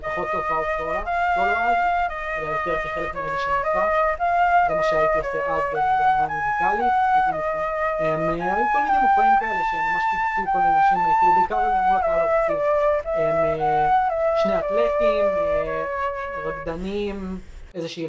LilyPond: \new Staff \with { instrumentName = "flute" } { \time 4/4 \tempo 4 = 115 dis''2 f''2 | dis''2 cis''4 dis''4 | f''4 dis''4 cis''4 fis''4 | gis''4 fis''4 dis''2 |
gis''4 g''4 a''2 | g''4 a''4 fis''4 e''4 | d''4 e''4 fis''4 e''4 | d''2 cis''2 | }